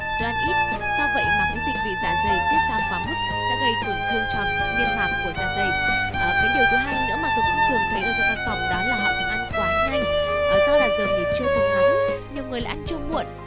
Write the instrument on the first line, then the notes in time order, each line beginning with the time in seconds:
violin
0.00 A5
0.80 G#5
1.55 A5
3.06 A#5
3.82 G5
5.34 F#5
6.13 G5
6.86 A5
8.00 G5
8.36 F#5
9.52 E5
9.90 D5
11.42 C#5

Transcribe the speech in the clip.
tối ăn ít. Do vậy mà cái dịch vị dạ dày tiết ra quá mức sẽ gây tổn thương cho niêm mạc của dạ dày. À, cái điều thứ hai nữa mà tôi cũng thường thấy ở trong văn phòng đó là họ thường ăn quá nhanh à, do là giờ nghỉ trưa thường ngắn nhiều người lại ăn trưa muộn